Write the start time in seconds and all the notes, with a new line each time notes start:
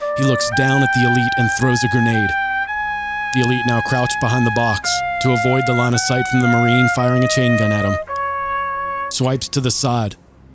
0.00 D5
0.51 G5
1.59 G#5
2.13 G5
2.67 G#5
4.83 F5
5.92 F#5
6.43 F5
6.98 D#5
8.07 C#5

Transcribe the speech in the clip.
He looks down at the elite and throws a grenade. The elite now crouched behind the box to avoid the line of sight from the Marine firing a chain gun at him. Swipes to the side,